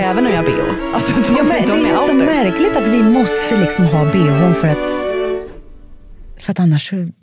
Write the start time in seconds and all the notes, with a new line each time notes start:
0.00 E4 G#4 B4
0.41 D#4
0.77 C#4 A#4 C#5
1.53 B3 F#4 B4 D5
2.32 C#4 E4 A4 E5
3.12 D4 F#5
3.88 A3 C#4 E5
4.27 G4
4.66 B3 D4 F#4 D5
5.08 A3 F#4